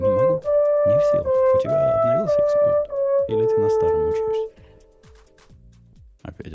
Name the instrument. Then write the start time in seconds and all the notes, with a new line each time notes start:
horn
0.00 C5
0.44 D5
1.24 C5
1.65 E5
2.26 D5
2.89 C#5
3.28 A4